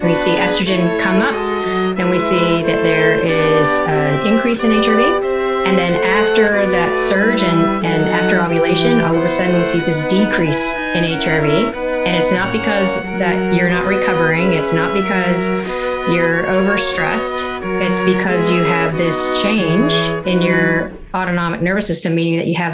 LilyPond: <<
  \new Staff \with { instrumentName = "oboe" } { \time 4/4 \tempo 4 = 92 b'4 cis''4 dis''4 e''4 | c''4 d''4 e''4 d''4 | e''4 fis''4 d''4 e''4 | fis''4 g''4 fis''2 |
gis''4 fis''8 e''8 fis''2~ | fis''4 dis''4 e''2 | dis''4 cis''4 dis''4 cis''4 | e''4 dis''4 cis''4 b'4 | }
  \new Staff \with { instrumentName = "violin" } { \time 4/4 fis'8 gis'8 a'2 b'4 | a'4 g'2 d''4 | c''2 b'2 | a'4 g'4 c''4 b'4~ |
b'4 ais'4 b'4 cis''4 | ais'4 b'2 ais'4 | b'4 cis''4. b'8 ais'4 | gis'4 fis'4 gis'4 fis'4 | }
  \new Staff \with { instrumentName = "horn" } { \time 4/4 d'4 e'4 fis'4 e'4~ | e'4 d'4 c'4 g'4~ | g'4 a'4 fis'4 e'4 | dis'4 e'2 dis'4 |
e'8 dis'8 e'4 dis'4 cis'4 | fis'2 gis'4 fis'4~ | fis'1 | b8 cis'8 dis'4 e'4 dis'4 | }
  \new Staff \with { instrumentName = "cello" } { \time 4/4 b4 a4 gis8 fis8 gis4 | a4 b4 c'4 b4 | c'4 a4 b8 a8 g4 | fis4 e4 b8 a8 b4 |
e'8 dis'8 cis'4 b4 ais4 | fis4 b4 cis'4 fis4 | b4 ais4 b4 fis4 | gis8 ais8 b4 e4 fis4 | }
>>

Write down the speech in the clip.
And we see estrogen come up then we see that there is an increase in hrv and then after that surge and, and after ovulation, all of a sudden we see this decrease in HRV. And it's not mm. because that you're not recovering. It's not because you're overstressed. It's because you have this change in your autonomic nervous system, meaning that you have